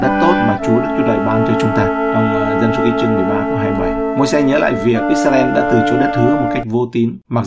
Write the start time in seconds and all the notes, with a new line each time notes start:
0.00 G3 D4 B4 G5
0.56 A3 C#4 A4 E5
4.91 D4 F5
5.50 D3
6.06 D4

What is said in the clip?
đất tốt mà Chúa Đức Chúa Trời ban cho chúng ta trong ờ, dân số ký chương 13 câu 27. Môi-se nhớ lại việc Israel đã từ chối đất hứa một cách vô tín, mặc